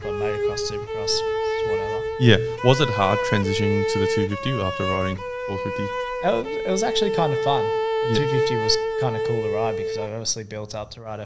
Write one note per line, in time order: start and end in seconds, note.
0.01 0.86 G#4
0.86 2.57 A4
2.57 3.43 B4
3.43 4.29 A4
4.29 5.15 C#5
5.17 6.43 B4
6.43 10.08 A4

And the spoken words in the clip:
But motocross, supercross, it's whatever. yeah. Was it hard transitioning to the 250 after riding 450? It was, it was actually kind of fun. The Yeah. 250 was kind of cool to ride because I obviously built up to ride a